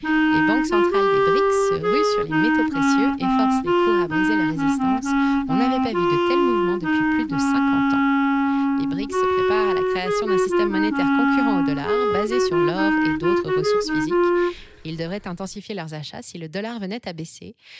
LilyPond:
\new Staff \with { instrumentName = "clarinet" } { \time 4/4 \tempo 4 = 132 dis'4. f'8 g'2 | gis'4 dis'4 cis'4 c'4 | f'4 dis'4 cis'8 c'8 cis'4 | c'4 f'2 dis'4 |
cis'1 | fis'2 gis'8 fis'8 f'8 dis'8 | cis'2 gis'4 fis'8 f'8 | dis'4 f'8 fis'8 gis'8 dis'8 f'4 | }